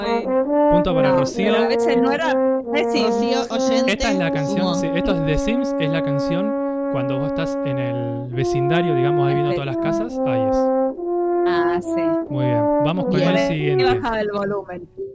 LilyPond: \new Staff \with { instrumentName = "horn" } { \time 4/4 \tempo 4 = 137 ais8 c'8 d'4 c'4 ais4~ | ais4 c'4 ais2 | c'4 cis'2.~ | cis'1~ |
cis'2. f'4~ | f'2 e'4 c'4~ | c'4 f'2 e'4 | d'4. cis'16 b16 cis'4 fis'4 | }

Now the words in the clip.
Punto para Rocío. pero ese no era. Rocío oyente. Esta es la canción, sí, esto es The Sims, es la canción cuando vos estás en el vecindario, digamos, ahí viendo todas las casas. Ahí es. Ah, sí. Muy bien. Vamos con Bien. el He siguiente. bajado el volumen.